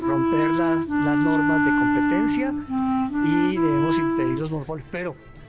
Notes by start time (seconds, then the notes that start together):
0.00 E4
0.86 D4
2.67 C4
3.09 D4
3.53 E4